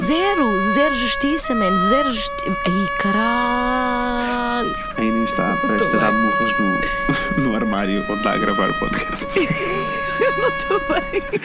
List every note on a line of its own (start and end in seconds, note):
0.00 1.41 C#5
1.42 2.13 D#5
2.14 4.25 C#5
4.25 4.94 D#5
4.94 7.76 C#5
7.76 9.17 D#5
9.20 11.31 C#5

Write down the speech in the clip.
Zero, zero justiça, man, zero justiça. Ai, caralho. A Inês está prestes a dar murros no, no armário onde está a gravar o podcast. Eu não estou bem.